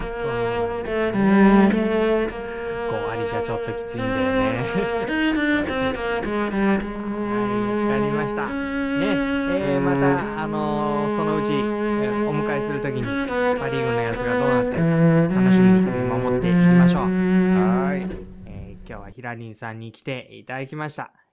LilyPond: \new Staff \with { instrumentName = "cello" } { \time 4/4 \tempo 4 = 106 ais4. a8 g4 a4 | ais2. c'4 | ais4 dis'8 d'8 c'8 ais8 gis8 g8 | gis2. cis'4~ |
cis'4 cis4 gis2~ | gis2. cis'8 b8 | ais4 b4 e4 fis4 | b,4 f4 fis2 | }